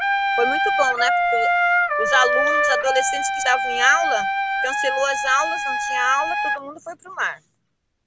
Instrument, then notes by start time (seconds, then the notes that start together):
trumpet
0.00 G5
0.97 F5
1.88 D5
2.85 G5
4.68 G#5